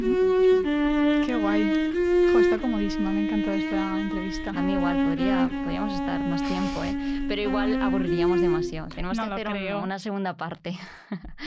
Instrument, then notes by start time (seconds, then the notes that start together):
viola
0.00 F#4
0.64 D4
1.28 D#4
1.93 F4
2.60 D#4
4.54 C#4
5.17 C4
5.49 C#4
7.42 C4
8.05 F4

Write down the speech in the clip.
Entonces, bueno. Qué guay. Jo, está comodísima, me ha encantado esta entrevista. A mí igual podría, podríamos estar más tiempo, ¿eh? Pero igual aburriríamos demasiado. Tenemos No que hacer un- una segunda parte.